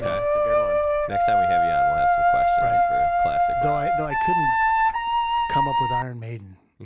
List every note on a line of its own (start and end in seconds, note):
0.00 1.08 D5
1.08 4.08 F5
4.08 4.91 A5
4.92 6.02 A#5